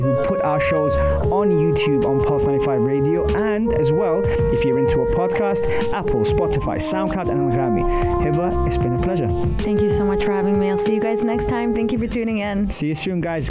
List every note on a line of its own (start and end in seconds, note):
0.00 1.20 C#5
1.21 3.61 G#4
3.64 6.01 A#4
6.01 6.61 G#4
6.64 7.21 D#4
7.21 9.60 F4
9.60 12.00 G#4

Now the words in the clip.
who put our shows on YouTube on Pulse 95 Radio. And as well, if you're into a podcast, Apple, Spotify, SoundCloud, and Anghami. Heba, it's been a pleasure. Thank you so much for having me. I'll see you guys next time. Thank you for tuning in. See you soon, guys.